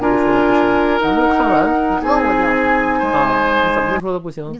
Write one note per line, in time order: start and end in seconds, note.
0.00 1.00 D4
0.00 1.01 F4
0.00 2.00 A#4
0.00 1.00 G#5
1.00 2.00 D#4
1.00 4.00 D#4
1.00 2.01 F#5
2.01 3.01 C4
2.01 2.98 G#4
2.01 4.00 G#5
2.98 4.00 G#3
2.98 3.98 C5